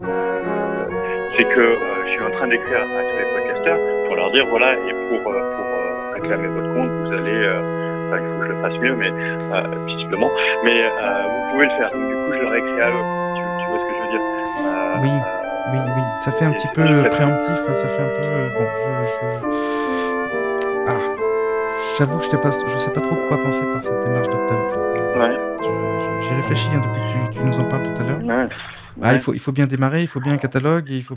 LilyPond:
<<
  \new Staff \with { instrumentName = "trumpet" } { \time 4/4 \tempo 4 = 68 fis'4 cis''2 dis''4 | e''2 dis''4 e''4~ | e''2.~ e''8 a''8~ | a''8 g''4 e''4 a''4.~ |
a''4. g''8 a''4 f''4 | e''2 d''2 | c''4 d''4 e''4 d''8 c''8 | d''4 c''2 b'4 | }
  \new Staff \with { instrumentName = "horn" } { \time 4/4 cis'4 fis'2. | gis'4 fis'4 b'2~ | b'2.~ b'8 c''8~ | c''8 d''4 c''2~ c''8~ |
c''8 d''8 e''2 d''4~ | d''4 cis''4 a'4 g'4 | a'4 g'2 e'4 | f'8 e'4. dis'4 e'4 | }
  \new Staff \with { instrumentName = "trombone" } { \time 4/4 ais8 gis8 ais8 b8 cis'8 ais8 b4~ | b4 cis'4 fis'4 gis'4~ | gis'2.~ gis'8 e'8~ | e'8 d'4 g'4 f'4.~ |
f'4 e'8 d'8 e'4 a'4 | ais'4 a'4 f'4 e'8 d'8 | e'4 d'4 c'4 b4~ | b4 e4 fis4 gis4 | }
  \new Staff \with { instrumentName = "tuba" } { \time 4/4 fis8 f8 fis8 gis8 ais8 fis8 b8 ais8 | gis4 ais4 b4 e4~ | e2.~ e8 a8~ | a8 b4 c'4 f4 f'8 |
e'8 d'8 cis'4. a8 d'4 | g4 a4 d'8 c'8 ais4 | a4 b4 c'4 g4 | gis4 a4 a,4 e4 | }
>>